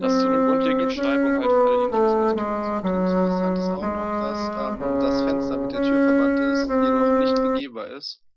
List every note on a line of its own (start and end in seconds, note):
0.00 0.95 C4
0.95 1.41 C#4
1.41 1.89 B3
1.90 2.34 A3
2.34 2.82 G#3
2.82 3.77 F#3
3.81 4.76 G#3
4.79 5.71 C#3
5.71 6.67 C#4
6.67 7.60 C4